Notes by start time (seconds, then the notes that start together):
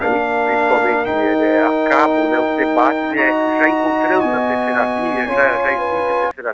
0.00 A#3 D4 A#4 F5
1.05 D#4 G5
3.16 F#4 D#5 A#5
4.20 B3 G#5
5.26 C#4 F4 C#5
5.78 B4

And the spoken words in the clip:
aí, principalmente é, a cabo, né, os debates é já encontramos a terceira via, já, já existe a terceira